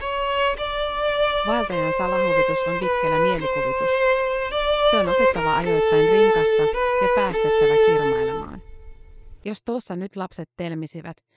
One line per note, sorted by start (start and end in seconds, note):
0.00 0.56 C#5
0.57 1.69 D5
1.70 2.81 C5
2.81 3.37 B4
3.40 4.51 C5
4.51 5.06 D5
5.06 5.34 C5
5.34 5.63 A#4
5.65 6.73 A4
6.73 7.29 B4
7.32 8.44 A4